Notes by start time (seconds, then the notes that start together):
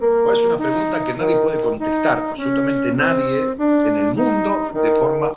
0.00 A#3
0.58 D#4
1.17 D#3
1.79 D#4
2.37 C#4
2.96 C4
3.58 D4
4.15 D#4
4.73 D#3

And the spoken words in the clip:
¿Cuál es una pregunta que nadie puede contestar, absolutamente nadie en el mundo, de forma